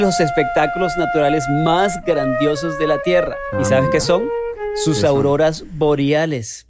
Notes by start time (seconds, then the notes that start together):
0.00 F5
2.02 D#5
2.53 C#5
3.03 D#5
3.29 C#5
3.52 C5
4.05 A#4
4.56 G#4